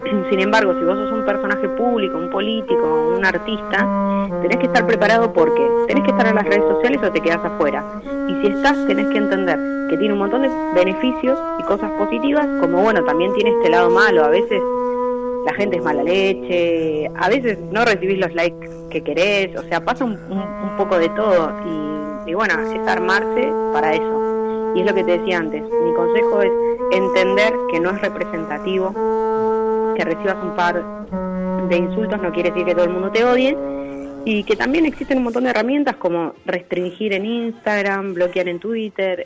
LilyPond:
\new Staff \with { instrumentName = "bassoon" } { \time 4/4 \tempo 4 = 56 c'2~ c'8 ais8 gis8 g8 | f4 ais8 g8 dis8 gis4 cis'8~ | cis'4. dis'4 e'8 dis'8 cis'8 | b8 ais4 b4 b,4 e8~ |
e2. gis4~ | gis4 a2. | ais4 b4 gis4 a4 | gis4 fis4 gis4 cis4 | }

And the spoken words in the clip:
Sin embargo, si vos sos un personaje público, un político, un artista, tenés que estar preparado porque tenés que estar en las redes sociales o te quedas afuera. Y si estás, tenés que entender que tiene un montón de beneficios y cosas positivas, como bueno, también tiene este lado malo. A veces la gente es mala leche, a veces no recibís los likes que querés, o sea, pasa un, poco de todo y, bueno, es armarse para eso. Y es lo que te decía antes, mi consejo es entender que no es representativo, que recibas un par de insultos no quiere decir que todo el mundo te odie y que también existen un montón de herramientas como restringir en Instagram, bloquear en Twitter,